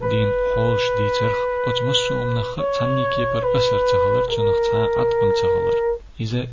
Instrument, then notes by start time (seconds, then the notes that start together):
horn
0.00 B4
2.57 C#5
3.42 B4
4.29 A#4